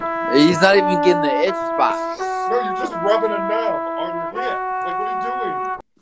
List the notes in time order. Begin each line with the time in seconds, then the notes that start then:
0.00 E4
0.74 D4
1.46 E4
2.19 F#4
2.90 E4
4.34 F#4